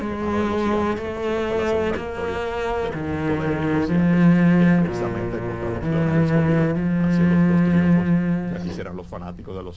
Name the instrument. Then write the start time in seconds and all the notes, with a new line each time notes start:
cello
0.00 G#3
0.97 A3
1.96 A#3
2.93 D#3
3.88 F3
4.87 A#2
5.81 E3
6.75 F3